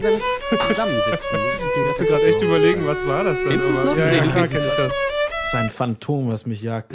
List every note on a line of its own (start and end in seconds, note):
0.01 0.19 A4
0.19 0.39 B4
0.40 0.80 C#5
0.80 1.20 D5
1.21 1.59 C#5
1.59 1.99 B4
2.01 2.40 A4
2.40 2.78 G#4
2.78 4.48 F#4
4.51 4.90 D5
4.90 5.09 C#5
5.09 5.29 D5
5.30 5.70 E5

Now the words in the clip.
gemeinsam zusammensitzen. Ich musste gerade echt überlegen, was war das denn? Kennst du's aber- noch? Ja, ja, du klar kennst kenne es. ich das. Das ist ein Phantom, was mich jagt.